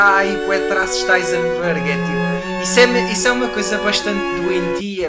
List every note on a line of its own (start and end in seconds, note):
0.00 0.81 D4
0.00 1.60 F#4
0.00 0.83 A4
0.00 1.62 F#5
0.83 1.62 B3
0.83 1.62 B4
1.62 2.41 F3
1.62 2.42 G#4
1.62 3.22 C#5
1.62 2.41 G#5
2.41 3.20 F#3
2.41 4.01 F#4
2.41 3.18 A5
3.18 4.00 B3
3.18 4.78 G#5
3.26 4.02 D5
4.01 4.81 C#4
4.01 4.81 F4
4.01 4.42 C#5
4.43 4.81 B4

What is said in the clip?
há aí bué traços de Eisenberg. É tipo, isso é, isso é uma coisa bastante doentia,